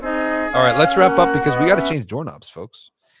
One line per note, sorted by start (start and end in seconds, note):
0.00 0.48 C4
0.00 0.50 D#4
0.00 0.98 G#4
0.00 0.50 D#5
0.50 1.44 C#4
0.50 0.98 C#4
0.50 0.97 F5
0.97 1.44 A#3
0.97 1.93 F#4
0.97 1.46 F#5
1.44 1.68 B3
1.44 1.93 B3
1.44 1.70 D#5
1.70 1.93 C#4
1.70 1.93 E5